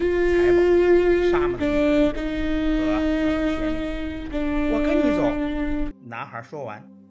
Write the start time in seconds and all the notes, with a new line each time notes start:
0.00 F4
1.59 D4
2.15 D#4
4.31 D4